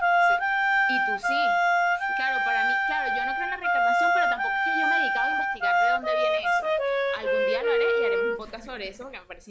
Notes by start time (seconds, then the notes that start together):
0.00 F5
0.39 G5
1.22 F5
1.99 G5
3.62 F5
4.37 G5
5.60 F5
6.02 D#5
6.42 F5
6.61 D#5
6.78 C#5
7.23 C5
7.61 A#4